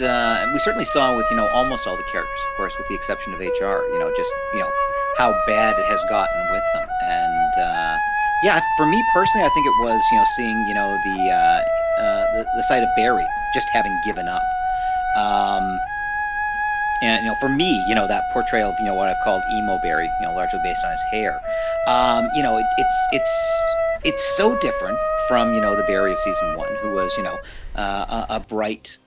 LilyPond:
\new Staff \with { instrumentName = "flute" } { \time 4/4 \tempo 4 = 70 e''4 dis''4 cis''2 | b'4 cis''4 dis''4 e''4 | fis''4 gis''4 a''4 b''8 a''8 | gis''4 fis''8 e''4 fis''4 gis''8~ |
gis''8 fis''2 gis''4.~ | gis''8 fis''2.~ fis''8~ | fis''4 e''4 fis''4 e''4 | cis''4 dis''2 cis''4 | }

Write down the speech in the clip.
uh, we certainly saw with you know almost all the characters, of course, with the exception of HR. You know, just you know how bad it has gotten with them, and uh, yeah, for me personally, I think it was you know seeing you know the uh, uh, the, the sight of Barry just having given up. Um, and you know, for me, you know, that portrayal of you know what I've called emo Barry, you know, largely based on his hair. Um, you know, it, it's it's it's so different from you know the Barry of season one, who was you know uh, a, a, bright